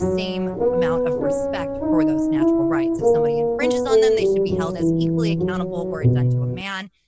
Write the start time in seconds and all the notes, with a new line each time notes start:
0.00 F#3
0.59 B3
1.21 C#4
1.81 D#4
2.39 E4
3.01 A#3
3.60 B3
3.88 A3
4.19 G3
4.49 F#3
4.78 E3
5.39 F#3
6.03 B2